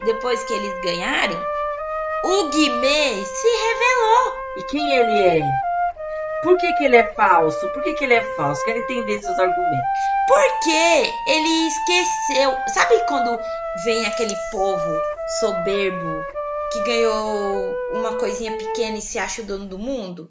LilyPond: \new Staff \with { instrumentName = "flute" } { \time 4/4 \tempo 4 = 101 c''2 d''4 dis''4 | d''4 c''2. | f''4 g''8 f''8 dis''4 f''8 dis''8 | d''4. c''2 f''8~ |
f''8 g''4 a''4 ais''4 a''8~ | a''4 g''8 f''4 e''4.~ | e''8 d''4 e''4 cis''4 d''8~ | d''4 cis''8 b'4. a'4 | }